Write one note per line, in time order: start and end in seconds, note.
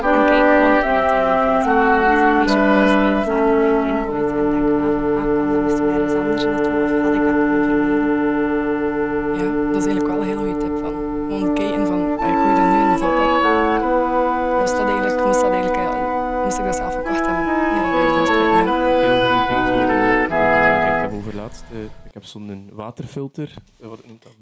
0.00 0.81 B3
0.00 0.83 D4
0.00 1.64 G4
0.00 0.82 D5
0.82 2.05 C4
0.82 1.64 C4
0.82 1.63 E5
1.63 2.45 A3
1.63 2.46 F#4
1.63 2.44 F#5
2.05 3.25 D4
2.45 3.24 G3
2.45 3.26 B4
2.45 4.09 E5
3.24 4.05 A3
3.24 4.06 C#4
3.24 12.99 A4
4.07 11.39 D3
4.07 12.18 D4
4.07 12.16 F#5
11.39 12.19 D4
12.16 13.00 C#4
12.16 14.62 E4
12.16 12.97 A5
13.00 13.40 B3
13.00 13.80 C#5
13.00 13.41 G#5
13.42 13.81 A3
13.42 17.03 F#5
13.80 17.03 B3
13.80 17.82 B4
14.62 17.04 D#4
17.03 17.44 E4
17.03 19.48 E4
17.03 18.25 G#5
17.45 17.86 D#4
17.82 18.64 C#5
17.90 18.27 B3
18.26 18.65 A3
18.26 18.65 A5
18.65 19.46 B3
18.65 19.87 B4
18.65 20.27 F#5
19.47 20.28 B2
19.47 20.29 D#4
19.87 20.28 A4
20.28 21.09 E3
20.28 21.10 B3
20.28 21.11 G#4
20.28 21.10 E5